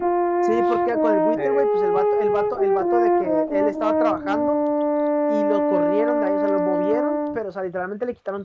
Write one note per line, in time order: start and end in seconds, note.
0.00 0.92 F4
0.92 1.38 D#4
1.38 2.54 G#4
2.56 2.79 G4
2.79 3.24 F4
3.24 3.47 D#4
3.49 3.72 D4
3.72 4.19 D#4
4.19 7.42 D4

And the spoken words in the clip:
Sí, porque con el buitre, Eh. güey, pues el vato, el vato, el vato de que él estaba trabajando y lo corrieron de ahí, o sea, lo movieron, pero, o sea, literalmente le quitaron